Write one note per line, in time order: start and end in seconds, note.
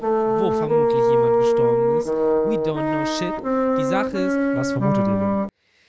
0.00 0.68 A3
0.68 2.04 A#3
2.04 2.72 D#3
2.73 3.42 D#4
3.42 4.10 C4
4.12 4.79 C#4
4.79 5.47 G3